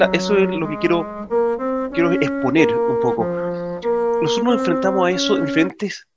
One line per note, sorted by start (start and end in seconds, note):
0.00 0.62 F#3
0.62 1.25 G#3
1.29 1.57 A#3
1.57 1.89 C4
1.90 2.54 C#4
2.56 3.17 A#3
3.17 3.81 F3
3.82 4.45 A#3
4.45 5.09 C4
5.09 5.70 C#4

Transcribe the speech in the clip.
eso es lo que quiero, quiero exponer un poco. Nosotros nos enfrentamos a eso en diferentes